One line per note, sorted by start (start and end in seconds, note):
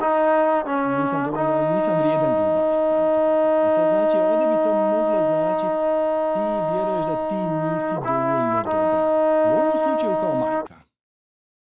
0.00 0.65 D#4
0.65 1.32 C#4
1.35 8.02 D#4
8.04 8.65 E4
8.65 10.65 D#4